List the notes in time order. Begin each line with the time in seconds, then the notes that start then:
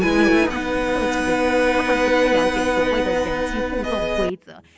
0.00 G#3 E4 B4 G#5
0.26 A3
0.47 B3 D#4 F#5
3.83 G#4 D#5